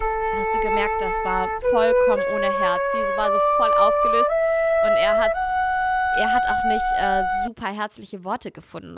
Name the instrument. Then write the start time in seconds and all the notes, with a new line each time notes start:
flute
0.00 A4
1.62 B4
2.15 C#5
3.22 D5
4.28 E5
5.33 F#5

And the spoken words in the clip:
hast du gemerkt, das war vollkommen ohne Herz. Sie war so voll aufgelöst und er hat, er hat auch nicht äh, super herzliche Worte gefunden.